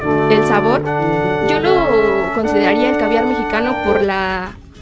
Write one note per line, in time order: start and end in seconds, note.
0.00 0.98 D3
0.00 0.83 A3
0.00 0.83 F#4
0.00 0.81 D5
0.83 1.63 D4
0.83 3.62 A4
0.83 1.62 F#5
0.98 1.19 E3
1.22 1.40 F#3
1.40 1.61 G3
1.62 2.44 A3
1.62 2.42 C#4
1.62 2.42 E5
2.42 4.03 D4
2.42 3.65 D4
2.42 3.63 F#5
3.62 3.84 A#3
3.62 3.82 A#4
3.62 4.03 G5
3.84 4.04 A3
3.84 4.04 C5